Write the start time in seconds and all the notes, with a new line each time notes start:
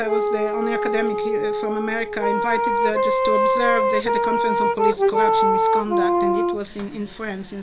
0.00 G#4
2.19 A#4
2.93 C5
4.04 A#4
4.75 A4
4.96 G4
5.11 A4
5.85 F4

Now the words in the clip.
I was the only academic uh, from America invited there just to observe. They had a conference on police corruption, misconduct, and it was in, in France, in